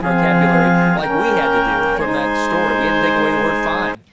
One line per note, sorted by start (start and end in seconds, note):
0.00 0.98 F3
0.00 1.01 C4
0.00 0.99 G#4
0.00 0.99 F5
0.99 1.97 A#3
0.99 2.00 C#4
0.99 2.00 A#4
0.99 1.97 G5
1.97 3.94 G#3
1.97 3.95 D#4
1.97 3.95 C5
1.97 3.94 G#5